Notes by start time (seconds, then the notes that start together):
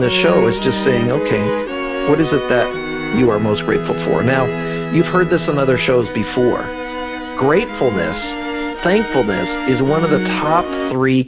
0.00 F#3 F#4 A#4 C#5
0.54 G3 D#4 D#5
1.10 G#3 G#4 B4
1.65 A#3 C#4 F#4 C#5
2.18 B3 D#5
2.72 D#3 F#5
3.29 E3 G#4 E5
5.48 G#4 B4
6.01 B3 D#4 F#5
7.40 A#3
7.53 B3
7.66 G#3 F5
8.19 A#3 D4 A#4
8.74 D#4 F#5
9.27 A#3 D4 F5
9.85 F#3 D#4 F#5
10.40 B3 F#4 D#5
10.64 A#3 C#4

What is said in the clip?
this show is just saying, okay, what is it that you are most grateful for? Now, you've heard this on other shows before. Gratefulness, thankfulness is one of the top 3